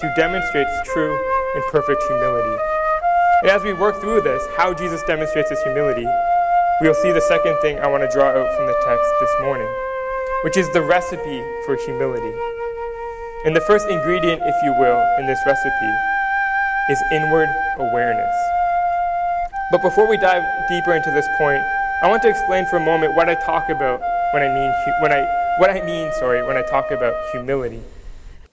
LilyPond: \new Staff \with { instrumentName = "flute" } { \time 4/4 \tempo 4 = 70 f''4 c''4 d''4 dis''8 f''8 | d''2 dis''4 f''4 | d''4 dis''4 d''4 c''4~ | c''4 ais'2~ ais'8. dis''16~ |
dis''8. f''4 g''2~ g''16~ | g''8. f''2 g''4~ g''16~ | g''1 | f''2 dis''2 | }